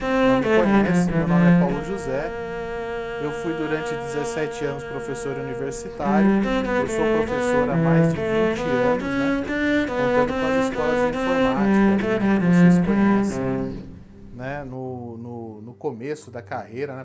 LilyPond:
\new Staff \with { instrumentName = "cello" } { \time 4/4 \tempo 4 = 140 c'4 a8 g8 f8 e8 f4 | ais1~ | ais1~ | ais2 g4 c'8 b8 |
a4 b4 e4 a4 | b4 cis'4 d'4 b4 | c'4 b4 c'4 g4 | a8 g8 f4 g4 c4 | }